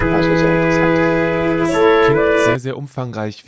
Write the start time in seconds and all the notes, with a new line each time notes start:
0.00 E3 E4 G#4 B4
1.68 A3 A4 C#5
2.13 B4 D5